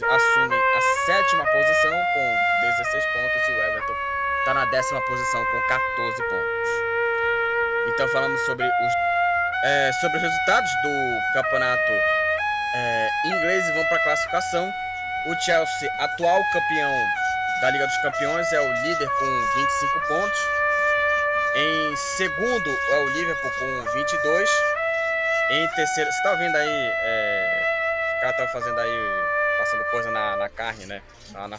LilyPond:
\new Staff \with { instrumentName = "trumpet" } { \time 4/4 \tempo 4 = 63 ais'8 c''8 cis''8 dis''8 f''4 dis''4 | cis''4 c''4. ais'4.~ | ais'4 f''4 fis''2 | dis''4 gis''4 e''4 fis''4~ |
fis''4 gis''4 fis''4 e''4 | cis''4 d''2 cis''4~ | cis''4 d''4 e''4 fis''4 | e''2 d''2 | }